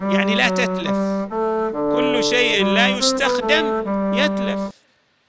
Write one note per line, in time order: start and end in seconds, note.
0.00 0.42 G3
0.42 0.83 F#3
0.83 1.26 G3
1.30 1.72 A3
1.72 2.57 D3
2.58 2.98 G3
2.98 3.20 C4
3.22 3.40 B3
3.40 3.83 A3
3.84 4.70 G3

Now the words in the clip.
يعني لا تتلف. كل شيء لا يستخدم يتلف.